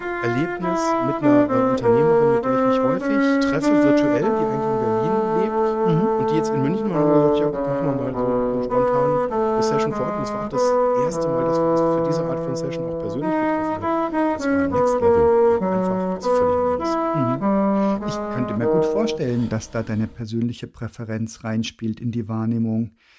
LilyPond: \new Staff \with { instrumentName = "bassoon" } { \time 4/4 \tempo 4 = 100 f'4 e'4 d'8 c'8 ais4 | c'4 cis'4 d'4 a4~ | a2.~ a8 d8~ | d8 cis4 b,4 b4 a8~ |
a8 gis4 b4 e4.~ | e2 dis'4 e'8 dis'8 | cis'8 b8 ais4 fis4 b4 | e'4 g4 gis4 dis4 | }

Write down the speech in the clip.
Erlebnis mit einer äh, Unternehmerin, mit der ich mich häufig treffe, virtuell, die eigentlich in Berlin lebt und die jetzt in München waren, haben wir gesagt, ja gut, machen wir mal so äh, spontan eine Session vor Ort. Und es war auch das erste Mal, dass wir uns für diese Art von Session auch persönlich getroffen haben. Und es war Next Level, war einfach was völlig anderes. Mhm. Ich könnte mir gut vorstellen, dass da deine persönliche Präferenz reinspielt in die Wahrnehmung.